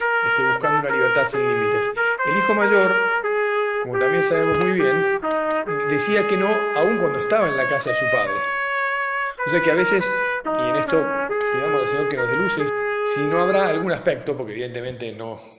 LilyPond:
\new Staff \with { instrumentName = "trumpet" } { \time 4/4 \tempo 4 = 138 ais'4. a'8 ais'4 gis'4~ | gis'8 ais'8 c''4 ais'4. gis'8~ | gis'4 g'4 gis'4 g'4 | dis'4 gis'2.~ |
gis'4 cis''4 dis''4 cis''4~ | cis''4. b'4 ais'8 b'4 | dis'4 cis'4 gis'2 | ais'4 gis'2. | }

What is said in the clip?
este, buscando una libertad sin límites. El hijo mayor, como también sabemos muy bien, decía que no aun cuando estaba en la casa de su padre. O sea que a veces, y en esto pidamos al Señor que nos dé luces, si no habrá algún aspecto, porque evidentemente no,